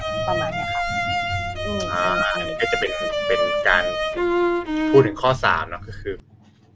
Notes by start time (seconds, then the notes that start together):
0.00 D#5
0.52 F5
1.55 D#5
2.58 F5
2.86 D#5
3.12 D5
3.66 D#5
4.15 F4
4.65 D#4